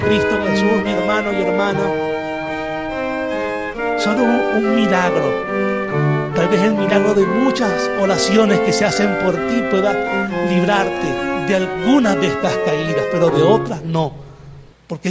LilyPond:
<<
  \new Staff \with { instrumentName = "trumpet" } { \time 4/4 \tempo 4 = 140 b'4 dis''4 f''2 | g''2.~ g''8. gis''16~ | gis''8. f''4 g''4 e''4 d''16~ | d''2~ d''8. a'4 b'16~ |
b'8. c''4 d''4 e''4 f''16~ | f''4.~ f''16 e''4~ e''16 f''4 | gis''2. fis''4 | e''4 dis''2 cis''4 | }
  \new Staff \with { instrumentName = "violin" } { \time 4/4 gis'4 ais'4 c''4 ais'4~ | ais'2~ ais'8. c''4~ c''16~ | c''8. ais'8 gis'8 g'2 a'16~ | a'8. g'4 fis'4 a'4 g'16~ |
g'8. fis'4 g'2 a'16~ | a'8. g'2~ g'16 gis'8 ais'8 | c''4 cis''2~ cis''8 c''8 | cis''2 c''4 gis'4 | }
  \new Staff \with { instrumentName = "horn" } { \time 4/4 dis'2. d'4 | dis'1~ | dis'8. d'2 c'4~ c'16~ | c'8. b4 a4 d'4~ d'16~ |
d'8. c'4 b4 c'4~ c'16~ | c'8. d'4 c'2~ c'16 | f'2. fis'4 | gis'4 a'4 gis'8 fis'8 f'4 | }
  \new Staff \with { instrumentName = "double bass" } { \time 4/4 gis4 g4 gis4 ais4 | dis4.~ dis16 dis'4 c'4 gis16~ | gis8. ais4 b4 c'4 fis16~ | fis8. g4 d4 fis4 g16~ |
g8. a4 b4 ais4 a16~ | a8. b4 c'4~ c'16 gis8 g8 | f4 ais8 c'8 cis'4 dis'4 | cis'4 fis4 gis4 cis4 | }
>>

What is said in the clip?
Cristo Jesús, mi hermano y hermana, solo un, milagro Tal vez el milagro de muchas oraciones que se hacen por ti pueda librarte de algunas de estas caídas, pero de otras no. Porque